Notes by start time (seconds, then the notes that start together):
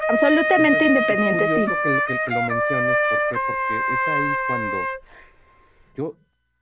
0.00 D#5
1.66 D5
2.06 D#5
2.30 F5
2.49 D5
3.34 C5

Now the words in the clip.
Absolutamente independiente, es sí. Que, que, que lo menciones, ¿por qué? Porque es ahí cuando yo